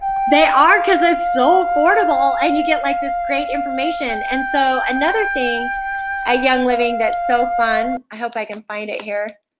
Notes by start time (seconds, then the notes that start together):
0.00 G5
0.64 F5
4.06 G5
6.67 F5